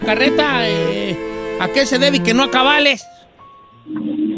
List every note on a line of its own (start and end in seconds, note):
0.00 0.47 A2
0.00 0.46 C4
0.00 0.46 E4
0.00 0.48 A4
0.47 0.95 E3
0.47 1.90 E4
0.47 0.95 G#4
0.47 0.93 B4
0.93 1.92 A3
0.93 2.37 A4
0.93 2.36 C5
1.92 2.37 F3
1.92 2.83 F4
2.37 2.83 A#3
2.37 2.83 A#4
2.37 2.83 C#5